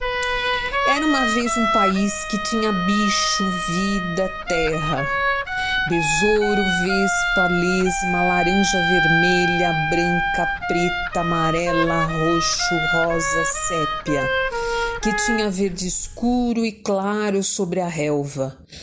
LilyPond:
\new Staff \with { instrumentName = "oboe" } { \time 4/4 \tempo 4 = 124 b'4. cis''8 dis''4 e''4 | dis''1~ | dis''4~ dis''16 f''8 dis''8 cis''4 fis''8.~ | fis''16 gis''4 fis''4 f''4.~ f''16~ |
f''16 g''2.~ g''8.~ | g''2 f''4 dis''4 | c''8 cis''8 dis''4 f''4 cis''4 | dis''4 c''4 ais'4 gis'4 | }